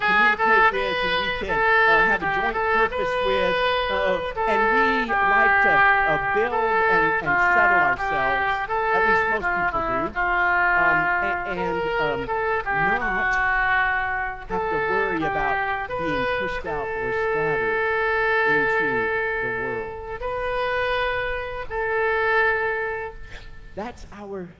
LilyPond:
\new Staff \with { instrumentName = "oboe" } { \time 4/4 \tempo 4 = 83 gis'8 a'8 b'4 a'4 g'8 a'8 | b'2 a'4 g'4~ | g'4 a'4 f'4 g'4 | a'4 f'8 e'8 f'2 |
ais'4 a'8 g'8 fis'2 | a'4 g'4 b'4 a'4~ | a'1 | b'2 a'2 | }